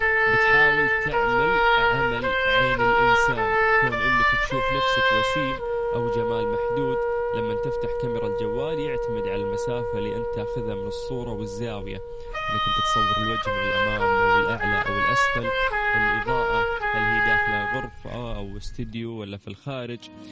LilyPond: \new Staff \with { instrumentName = "oboe" } { \time 4/4 \tempo 4 = 107 a'2 ais'2 | c''4 ais'4 a'4 d''4 | c''2 ais'2~ | ais'1~ |
ais'1~ | ais'2 dis''2 | c''4 ais'4 gis'8 cis''4 c''8 | gis'4 ais'4 gis'2 | }